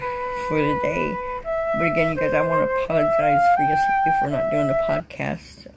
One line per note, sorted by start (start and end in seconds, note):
0.00 1.41 B4
1.44 2.15 E5
2.16 2.87 C5
2.88 3.21 E5
3.21 3.56 F5
3.56 4.27 G5
4.30 5.00 E5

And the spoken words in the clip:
for the day. But again, you guys, I want to apologize for yesterday for not doing the podcast.